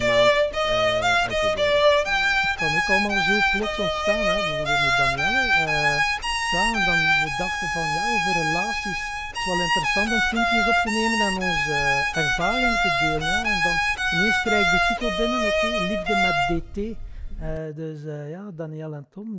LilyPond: \new Staff \with { instrumentName = "violin" } { \time 4/4 \tempo 4 = 116 d''4 dis''4 f''8 dis''8 d''4 | g''4 gis''4 g''4 dis''4~ | dis''4 f''4 g''4 gis''4 | ais''4 g''4 gis''2~ |
gis''2 ais''4 gis''8 fis''8 | f''4 ais''4 gis''4. fis''8 | f''4. fis''8 gis''4 fis''4 | f''4 dis''2 f''4 | }